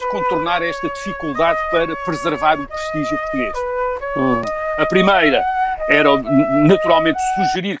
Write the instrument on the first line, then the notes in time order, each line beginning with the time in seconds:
flute
0.00 B4
0.45 C#5
1.34 D#5
1.78 C#5
2.69 D#5
3.54 B4
4.00 C#5
4.42 D#5
5.11 E5
5.32 F#5
5.77 D#5
6.24 E5
6.68 D#5
7.12 F#5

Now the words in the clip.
de contornar esta dificuldade para preservar o prestígio português. Uhum. A primeira era naturalmente sugerir